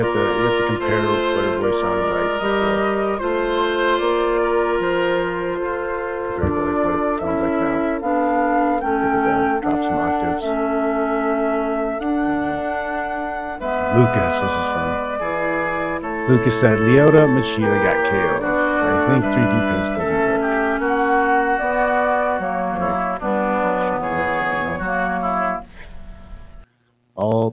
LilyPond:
<<
  \new Staff \with { instrumentName = "flute" } { \time 4/4 \tempo 4 = 75 d''4 c''4 d''4 dis''4 | c''4 d''4 c''2 | d''4 e''4 f''4 g''4 | fis''4 e''2 fis''4~ |
fis''4 e''4 d''2 | cis''2 b'8 cis''8 d''4 | e''2 fis''4 d''4 | cis''4 b'4 cis''2 | }
  \new Staff \with { instrumentName = "oboe" } { \time 4/4 ais'4 c''4 ais'2 | c''4. ais'4. a'4~ | a'1~ | a'1~ |
a'4 b'2 gis'4 | a'2 g'4 fis'4 | b'4 a'8 g'8 fis'2~ | fis'8 e'8 d'4 gis'4 fis'8 e'8 | }
  \new Staff \with { instrumentName = "clarinet" } { \time 4/4 f'2. g'4 | f'1~ | f'4 e'4 d'4 cis'4 | d'4 cis'2 d'4~ |
d'4 b2 e'4~ | e'2. d'4~ | d'4 cis'2 b4 | ais4 b2 ais4 | }
  \new Staff \with { instrumentName = "bassoon" } { \time 4/4 ais4 a4 ais8 gis8 g4 | a4 ais4 f4 f'4 | d'4 cis'4 b4 a4 | d'4 a2 d'4~ |
d'4 gis2 e4 | a2 ais4 b8 a8 | g4 a4 ais4 b4 | fis4 g8 fis8 e4 fis4 | }
>>